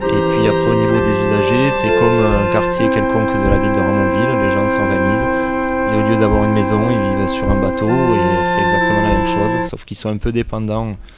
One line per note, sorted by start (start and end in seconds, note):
0.00 0.90 E3
0.00 1.83 G4
0.00 9.69 C5
0.00 0.92 A#5
0.90 1.36 F3
0.90 2.77 A5
1.40 1.85 G3
1.83 2.31 A3
1.83 2.75 F4
2.31 2.77 F3
2.77 7.86 C4
2.77 7.85 E4
2.77 7.84 G5
7.85 9.69 F3
7.85 8.76 F4
7.85 9.69 A5
8.76 9.68 E4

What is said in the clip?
Et puis après, au niveau des usagers, c'est comme un quartier quelconque de la ville de Ramonville. Les gens s'organisent. Et au lieu d'avoir une maison, ils vivent sur un bateau et c'est exactement la même chose, sauf qu'ils sont un peu dépendants